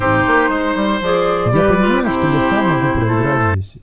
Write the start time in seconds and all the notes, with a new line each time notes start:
0.00 C4 D#4 G4 C5
0.26 A#3
0.49 G#3 C5
0.75 G3
1.01 F3 G#4 D5
1.51 G3 G4 B4
1.79 F4
2.02 C3 E4 G4 C5
3.07 A3 A4